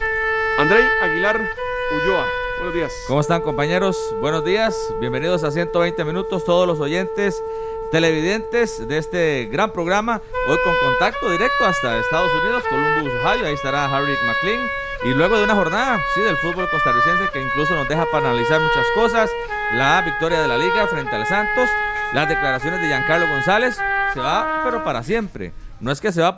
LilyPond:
\new Staff \with { instrumentName = "oboe" } { \time 4/4 \tempo 4 = 77 a'2 b'2 | a'1~ | a'1~ | a'4~ a'16 b'4 cis''4 b'8.~ |
b'16 a'8 b'8 cis''2 b'8.~ | b'16 cis''4 d''4 cis''8. ais'4~ | ais'4 gis'4 ais'4 gis'4~ | gis'8 g'8 gis'4. g'8 dis'4 | }